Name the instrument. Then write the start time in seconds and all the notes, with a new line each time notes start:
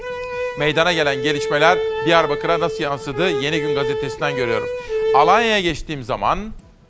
violin
0.00 B4
0.71 A4
3.11 G#4
3.48 A4
4.19 B4
4.87 A4